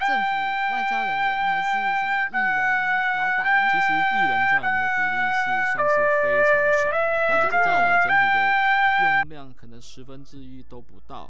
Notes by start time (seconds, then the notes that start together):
0.00 G5
2.32 F#5
3.44 G5
4.62 F#5
5.77 D5
6.92 E5
7.51 F5
8.08 G5